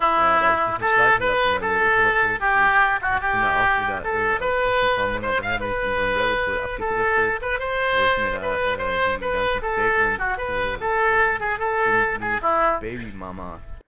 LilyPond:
\new Staff \with { instrumentName = "oboe" } { \time 4/4 \tempo 4 = 150 e'2 a'4 b'4 | a'2 g'4. fis'8 | g'2 a'4 b'4~ | b'4 c''8 f''8 b'2~ |
b'4 a'4. b'8 c''4~ | c''4 b'4 c''4 b'4 | a'4. fis'8 b'4 a'4~ | a'8 gis'8 a'4. gis'8 e'4 | }